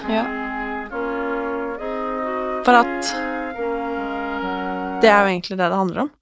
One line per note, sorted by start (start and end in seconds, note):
0.00 0.90 G#3
0.00 0.89 C4
0.00 0.88 G#4
0.00 0.89 G#4
0.89 1.78 A#3
0.89 1.76 C#4
0.89 1.77 F4
0.89 1.78 C#5
1.76 2.63 C4
1.76 2.66 D#4
1.76 2.20 G#4
1.76 2.65 D#5
2.22 2.65 F#4
2.63 3.07 C#4
2.63 3.07 F4
2.63 3.54 G#4
2.63 4.41 F5
3.07 3.54 C4
3.07 3.51 D#4
3.54 3.97 A#3
3.54 5.29 C#4
3.54 5.29 A#4
3.97 4.40 G#3
4.40 5.29 F#3
4.40 5.29 F#5